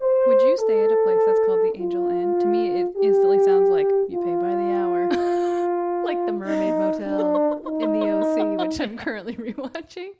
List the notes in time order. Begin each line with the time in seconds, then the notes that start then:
0.00 C5
0.58 A4
1.79 F4
2.94 G4
4.11 F4
6.44 D#4
7.04 D4
7.63 D#4